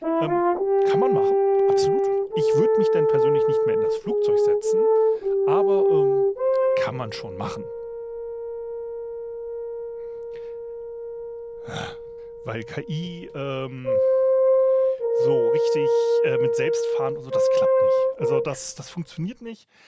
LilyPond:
\new Staff \with { instrumentName = "horn" } { \time 4/4 \tempo 4 = 104 e'8 f'8 g'2. | a'2. gis'4 | a'4 g'2 c''4 | ais'1~ |
ais'1~ | ais'1 | c''2 ais'2~ | ais'2 c''4. ais'8 | }